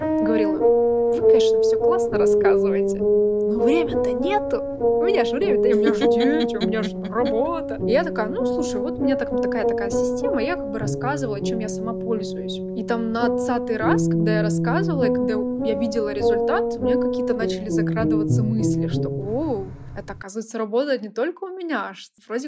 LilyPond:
\new Staff \with { instrumentName = "tuba" } { \time 4/4 \tempo 4 = 100 dis'4 ais4 a4 ais8 gis8 | g4 gis4 ais8 b8 cis'4 | ais4 gis4 ais4 fis4 | cis'4 fis4 b4 cis'8 b8 |
ais8 b8 cis'4 cis4 fis4~ | fis2 b4 e4~ | e4 b4 cis'4 ais4 | b4 fis8 e8 dis8 b,8 e8 cis8 | }